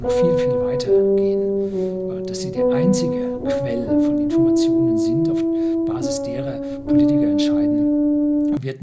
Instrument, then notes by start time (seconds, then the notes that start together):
tuba
0.03 B3
0.85 G3
1.71 F#3
2.54 B3
3.44 C#4
3.87 D4
4.29 E4
6.00 C#4
6.86 D4